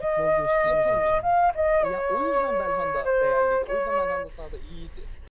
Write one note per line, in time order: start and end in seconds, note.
0.00 1.21 D#5
1.22 1.52 F5
1.55 1.83 D#5
1.83 3.04 C#5
3.04 3.65 C5
3.67 4.28 C#5